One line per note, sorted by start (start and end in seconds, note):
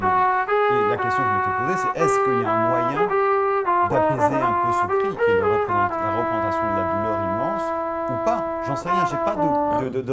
0.01 0.47 F#4
0.47 0.97 G#4
0.97 1.96 F#4
1.99 2.45 G4
2.45 2.94 E4
2.96 3.08 G#4
3.09 3.65 G4
3.65 3.90 F4
3.93 4.17 D#4
4.18 4.30 D4
4.32 4.41 D#4
4.41 4.88 F4
4.88 5.13 G4
5.18 5.42 A#4
5.42 5.67 G#4
5.68 5.90 F4
5.90 8.85 E4
8.87 9.11 F4
9.11 9.35 E4
9.35 9.84 D4